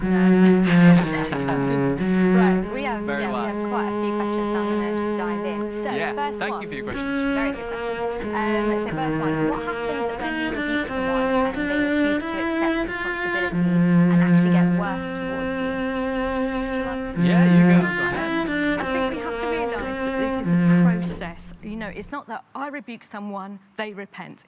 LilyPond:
\new Staff \with { instrumentName = "cello" } { \time 4/4 \tempo 4 = 91 fis4 f8 dis8 cis4 fis4 | gis1~ | gis2~ gis8 cis'4 ais8~ | ais8 gis4 dis4 ais4 dis'8 |
d'8 c'4 d'4 e'4 f'8~ | f'8 f2 c'4.~ | c'2 f4 f'8 e'8 | d'8 c'8 ais4 c'4 f4 | }